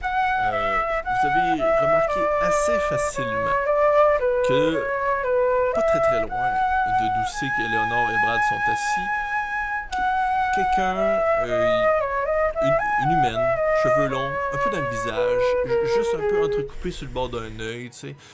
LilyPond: \new Staff \with { instrumentName = "flute" } { \time 4/4 \tempo 4 = 115 fis''4 e''4 fis''4 e''4 | d''2 cis''4 d''4 | b'4 cis''4 b'4 e''4 | fis''2 gis''2~ |
gis''2. fis''4~ | fis''4 e''4 dis''4 cis''8 dis''8 | e''8 gis''8 fis''8 e''8 dis''4 cis''4~ | cis''4 b'4 ais'4 gis'4 | }